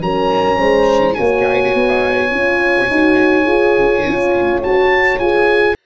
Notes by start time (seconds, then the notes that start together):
0.00 F#3 C#4 A#4 A#5
0.58 G#3 C5
1.14 A#3 F#4 C#5 G#5
1.74 B3
2.30 C#4 F4
2.90 D#4 F#4
3.44 F4 G#4
4.06 C#4 F4
4.63 F#4 A5
5.19 F4 G#4 G#5